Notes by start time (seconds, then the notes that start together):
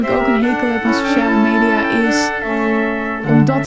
0.00 C4 G4 C5 E5
0.17 A#4
0.41 D4 A4 F#5
0.81 C#4 E4
1.03 D4 G5
1.23 E4 A5
1.83 G5
2.02 D4 F#5
2.41 A3 C#4 E5
3.24 D3 D4 F#5
3.45 C#4 E5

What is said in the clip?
ik ook een hekel heb aan sociale media, is omdat